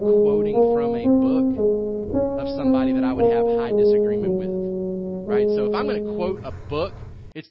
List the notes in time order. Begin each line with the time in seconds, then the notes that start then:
0.00 G#3
0.53 A#3
1.03 C4
1.56 G#3
2.12 C#4
2.62 C4
3.18 A#3
3.68 G#3
4.21 F#3
5.26 G#3